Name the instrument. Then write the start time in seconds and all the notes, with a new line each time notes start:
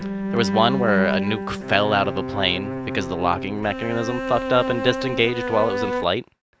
cello
0.00 G3
1.60 C3
3.63 C4
5.23 B3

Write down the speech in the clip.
there was one where a nuke fell out of a plane because the locking mechanism fucked up and disengaged while it was in flight